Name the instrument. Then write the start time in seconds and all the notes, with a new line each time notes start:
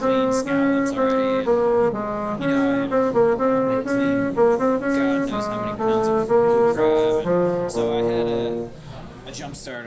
bassoon
0.00 C4
0.44 C#4
0.95 C4
1.45 A#3
1.92 G#3
2.38 C#4
2.90 C4
3.13 A#3
3.37 C4
3.84 C#4
4.35 A#3
4.58 C4
4.79 C#4
5.30 G#3
5.77 A3
6.28 A#3
6.75 D#3
7.23 F3
7.72 A#2